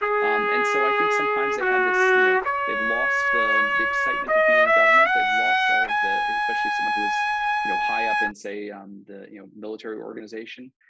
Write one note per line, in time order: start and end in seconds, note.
0.01 1.60 G#4
1.60 2.41 F#4
2.44 4.27 C#5
4.27 4.66 D#5
4.66 5.05 E5
5.05 5.86 F#5
5.88 8.31 G#5